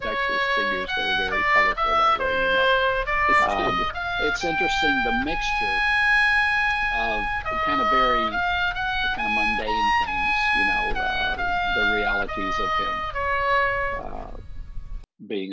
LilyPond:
\new Staff \with { instrumentName = "oboe" } { \time 4/4 \tempo 4 = 137 cis''2 fis''4 d''4 | e''4 c''2 d''4 | dis''4 f''4 g''2 | gis''1~ |
gis''4 dis''2 f''4 | fis''4 gis''4 ais''4 gis''4~ | gis''4 fis''4 f''2 | dis''2 cis''2 | }